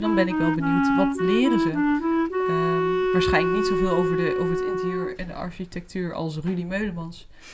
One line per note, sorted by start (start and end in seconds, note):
0.00 0.27 E4
0.27 0.55 D#4
0.57 1.15 C#4
1.15 1.41 F#4
1.41 1.70 E4
1.71 1.99 D4
1.99 2.28 E4
2.29 5.15 F#4